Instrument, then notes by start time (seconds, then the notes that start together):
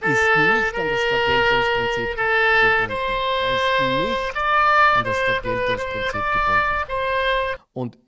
oboe
0.01 A4
0.72 A#4
2.16 A4
2.88 C5
4.34 D5
5.04 C5
5.43 B4
5.77 C5
6.12 D5
6.88 C5